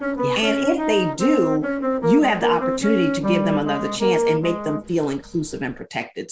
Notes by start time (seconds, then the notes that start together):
0.00 C#4
0.16 B3
0.41 C#4
0.76 D#4
1.19 C4
1.62 C#4
1.81 C4
2.01 A#3
2.21 G#3
2.40 A#3
2.59 C4
2.81 C#4
3.22 G3
3.64 G#3
3.99 A#3
4.42 G#3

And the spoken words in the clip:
Yeah. And if they do, you have the opportunity to give them another chance and make them feel inclusive and protected.